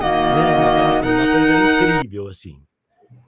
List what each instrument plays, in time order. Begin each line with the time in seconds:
0.00 cello D#3, clarinet A#3, flute F#4, violin D#5
1.02 clarinet D#4, cello D#4, flute A#4, violin F#5